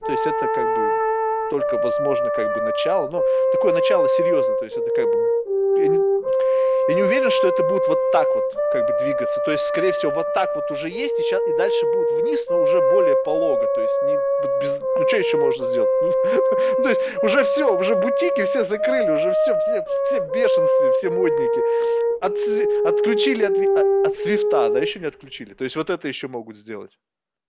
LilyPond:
\new Staff \with { instrumentName = "horn" } { \time 4/4 \tempo 4 = 77 a'2 d''2 | c''2 ais'4 g'4 | c''2. d''4~ | d''2 ais'2 |
c''4 cis''2 c''8 ais'8 | c''2 cis''2 | dis''4. cis''8 c''4 ais'4~ | ais'8 gis'4. g'4 gis'4 | }